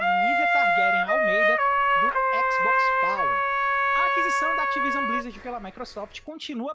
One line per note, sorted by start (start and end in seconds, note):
0.00 1.05 F5
1.07 1.58 D#5
1.58 2.11 C#5
2.14 3.16 C5
3.16 5.26 C#5